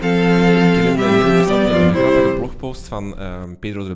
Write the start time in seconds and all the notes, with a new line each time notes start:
0.00 F3 C4 A4 F5
0.96 G3 G4 E5
1.23 F3
1.46 G3 B3 D5
1.71 F2 F4
1.93 C3 G3 E4 C5